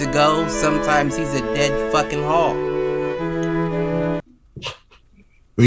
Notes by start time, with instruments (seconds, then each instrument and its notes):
0.00 cello G#3, viola E4, violin B4 E5
0.53 violin D5
1.08 cello A3, violin A4 C#5
2.11 cello D3, viola F#4, violin B4
3.17 cello E3, viola E4, violin G#4
3.70 viola D4